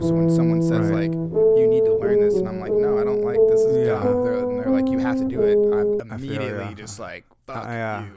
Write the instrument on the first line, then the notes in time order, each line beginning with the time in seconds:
tuba
0.00 E3
1.33 A3
2.02 G#3
2.32 F#3
2.67 G#3
3.32 A3
4.02 B3
4.65 C4
5.36 G#3